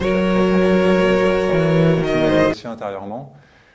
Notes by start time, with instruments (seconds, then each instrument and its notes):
0.00 cello F#3, viola F#4, violin A#4 C#5
1.52 cello E3
2.01 cello D#3, violin D#5
2.27 violin C5